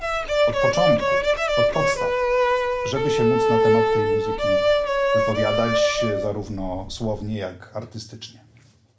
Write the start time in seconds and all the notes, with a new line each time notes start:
0.00 E5
0.28 D5
0.52 C#5
0.74 D5
0.99 C#5
1.23 D5
1.37 E5
1.47 D5
1.73 C#5
1.96 B4
2.95 A4
4.37 D5
4.85 C#5
5.34 D5